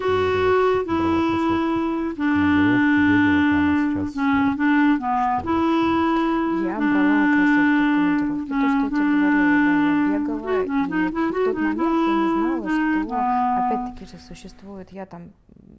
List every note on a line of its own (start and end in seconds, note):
0.00 0.85 F#4
0.85 2.15 E4
2.16 4.12 D4
4.12 4.56 C#4
4.56 4.98 D4
4.98 5.42 B3
5.43 6.74 E4
6.76 8.46 D4
8.46 8.89 C#4
8.89 10.41 D4
10.43 10.64 F#4
10.64 10.86 C#4
10.88 11.09 D#4
11.11 11.31 E4
11.31 11.52 F#4
11.52 11.74 D#4
11.75 12.61 E4
12.61 13.04 D#4
13.06 13.93 B3